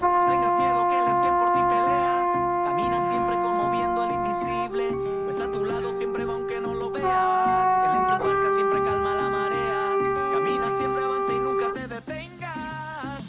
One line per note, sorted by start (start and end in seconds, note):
0.00 4.69 F4
4.69 7.02 G4
7.02 8.20 F#4
8.22 11.75 G4